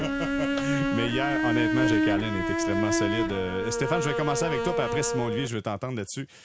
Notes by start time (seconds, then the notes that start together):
0.00 C#4
1.09 D#4
2.20 E4
3.29 A#3